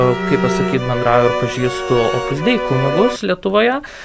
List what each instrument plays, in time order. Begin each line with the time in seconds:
0.00 cello F#3, viola G4, violin A#4 E5
0.76 cello B3, viola F#4, violin B4 D5
1.54 cello A#3, violin C#5 F#5
2.36 cello B3, violin B4 D5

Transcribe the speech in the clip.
kaip pasakyti, bendrauju ir pažįstu opusdei kunigus Lietuvoje